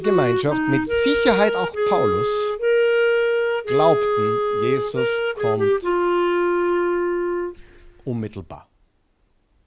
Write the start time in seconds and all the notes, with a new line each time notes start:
0.00 F#4
0.47 D#4
0.87 A#4
1.73 G#4
2.59 A#4
3.64 G#4
4.93 A#4
5.36 G#4
5.58 G4
5.82 F4